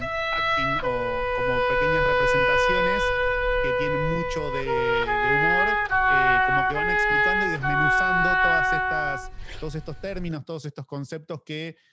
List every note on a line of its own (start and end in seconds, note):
0.00 0.82 E5
0.82 4.62 B4
4.66 5.06 A#4
5.06 5.89 G#4
5.89 6.73 F#4
6.73 7.58 G#4
7.62 9.31 F#4